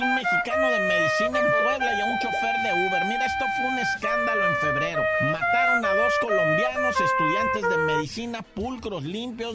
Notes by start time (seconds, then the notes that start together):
0.00 G5
0.23 F5
0.49 D#5
1.32 D5
1.79 G5
4.01 D5
4.93 D#5
5.40 F5
5.82 D5
6.27 D#5
6.74 D5
6.95 C5
7.62 A#4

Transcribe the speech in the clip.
un mexicano de medicina en Puebla y a un chofer de Uber. Mira, esto fue un escándalo escándalo en febrero. Mataron a dos colombianos, estudiantes de medicina, pulcros limpios.